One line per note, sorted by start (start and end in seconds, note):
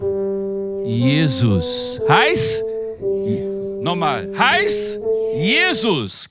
0.00 1.00 G3
1.00 1.48 C4
1.48 1.97 B3
1.97 2.97 A3
3.00 4.50 G3
4.51 5.00 G#3
5.00 5.98 A3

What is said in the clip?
Jesus. Heißt? Jesus. Nochmal. Heißt? Jesus.